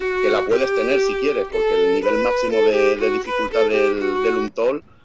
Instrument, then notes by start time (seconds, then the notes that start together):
violin
0.00 F#4
0.51 G4
1.52 A4
2.02 B4
2.50 A4
2.72 G4
3.00 F#4
3.25 B4
3.51 A4
3.72 G4
4.00 F#4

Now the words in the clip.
que la puedes tener si quieres, porque el nivel máximo de, dificultad del, del